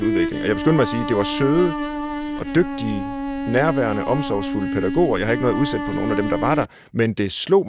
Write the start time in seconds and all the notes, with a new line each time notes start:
0.00 E4
0.30 D4
2.43 C#4
5.26 D4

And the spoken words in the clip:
udvikling. Og jeg vil skynde mig at sige, at det var søde og dygtige nærværende, omsorgsfulde pædagoger. Jeg har ikke noget udsat på nogen af dem, der var der, men det slog